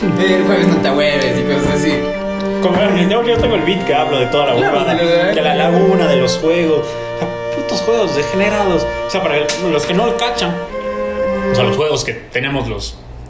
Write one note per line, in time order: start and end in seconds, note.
0.00 1.04 G3
0.00 1.06 A#3
0.00 1.06 D4
0.00 1.07 G4
1.04 2.11 F#3
1.04 2.15 D4
1.04 2.13 A4
1.04 3.23 D5
2.12 3.19 G3
2.12 3.20 G4
2.12 5.36 A#4
3.20 3.74 D3
3.20 11.23 F4
3.20 5.36 F5
3.76 4.29 C3
4.29 4.81 D3
4.81 5.34 D#3
5.36 6.43 F3
5.36 6.43 A4
5.36 6.41 C5
6.41 9.62 A#2
6.41 10.69 A#4
6.41 10.70 D5
9.62 10.68 A#3
10.68 11.22 G#3
10.68 11.76 C5
10.68 11.79 C5
11.25 11.79 G3
11.25 11.79 G4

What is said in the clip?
eh, El jueves no te hueves y cosas así. Como yo, yo tengo el beat que hablo de toda la Claro, de la- de la laguna, de los juegos. O sea, putos juegos degenerados. O sea, para los que no lo cachan, o sea, los juegos que tenemos los